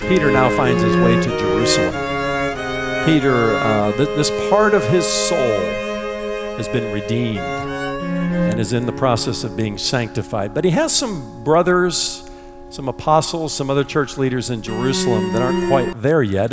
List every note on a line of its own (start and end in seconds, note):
0.00 0.65 G#3
0.00 0.63 D#4
0.00 1.27 G#4
0.00 0.64 C5
0.63 1.29 F3
0.63 1.26 F4
0.63 1.27 C#5
1.26 1.93 D#3
1.26 1.89 F#4
1.26 1.58 A#4
1.26 1.91 D#5
1.58 1.90 C5
1.90 2.53 C#3
1.90 7.98 G#4
1.90 2.54 C#5
1.90 2.55 F5
2.53 3.17 C3
2.53 3.19 D#5
2.53 3.18 F#5
3.18 3.81 C#3
3.18 3.80 C#5
3.18 3.82 F5
3.80 7.36 G#3
3.80 7.31 C5
3.80 7.33 D#5
7.33 8.00 C#3
7.33 8.30 C#5
7.33 7.65 F5
7.67 7.97 F#5
7.97 8.63 F3
7.97 8.30 C#4
7.97 14.67 G#5
8.30 8.61 D#4
8.30 8.61 C5
8.61 9.90 C#3
8.61 14.66 F4
8.61 15.93 C#5
9.90 14.67 C#4
14.66 15.93 F#3
14.66 15.30 F#4
14.66 15.93 A#5
15.32 15.93 F4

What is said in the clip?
Peter now finds his way to Jerusalem. Peter, uh, th- this part of his soul has been redeemed and is in the process of being sanctified. But he has some brothers some apostles, some other church leaders in Jerusalem that aren't quite there yet.